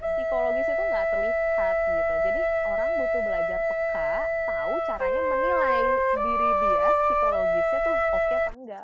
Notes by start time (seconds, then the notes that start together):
0.00 E5
4.99 C5
6.16 D5
7.31 E5